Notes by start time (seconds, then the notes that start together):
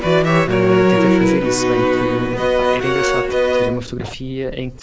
0.00 E3 F#4 B4 D5
0.24 G4 C#5 E5
0.47 F#3 F#4 A#4 C#5
0.96 E4
1.20 B4
1.39 B2 D#4 F#4
2.32 B3 F#4 B4 D#5
2.80 A#3 C#5 F#5
3.29 B3 B4 D#5